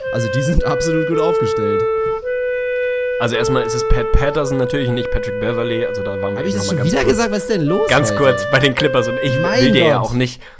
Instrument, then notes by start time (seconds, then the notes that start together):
clarinet
0.00 C5
0.57 B4
1.12 A4
2.21 B4
3.31 A4
4.38 B4
7.65 D5
8.75 C5